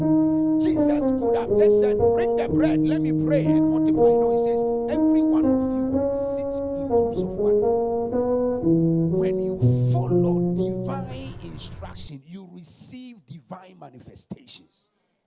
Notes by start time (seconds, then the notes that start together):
0.00 D#4
0.76 D4
1.00 C4
1.21 A#3
1.49 G#3
1.99 A#3
2.48 D#3
3.44 D#4
3.96 A#3
4.93 D#4
5.42 C4
5.92 C#4
6.90 A#3
7.16 F#3
7.37 G#3
7.61 A#3
8.11 B3
8.62 E3
9.10 F#3
9.61 B2
10.09 F3
10.56 F#3